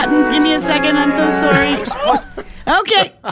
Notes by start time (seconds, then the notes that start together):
0.00 B2 D#4 F#4 B4
0.59 F3 C#4 G#4 C#5
1.17 F#3 F#4 A4